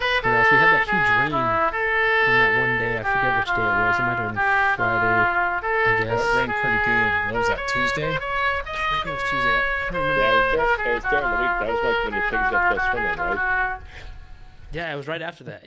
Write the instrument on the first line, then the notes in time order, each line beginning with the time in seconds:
oboe
0.00 B4
0.23 A4
0.86 G#4
1.30 E4
1.72 A4
3.03 G4
3.46 F4
4.35 G4
4.77 F4
5.62 A4
6.08 A#4
6.47 G#4
7.33 A#4
7.56 C#5
8.01 C5
8.19 C#5
8.65 D#5
9.05 C#5
9.93 C5
10.58 A#4
10.77 G#4
11.03 F#4
11.21 F4
11.67 A#4
12.11 G#4
12.32 F#4
12.52 F4
12.76 F#4
12.95 G#4
13.17 F4
13.35 F#4